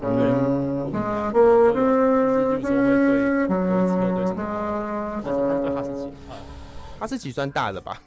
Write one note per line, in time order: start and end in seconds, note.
0.00 0.87 C#3
0.92 1.33 G#3
1.33 1.73 A#3
1.73 2.60 C4
2.62 3.48 C#4
3.48 4.35 F#3
4.36 5.23 G#3
5.23 6.10 C#3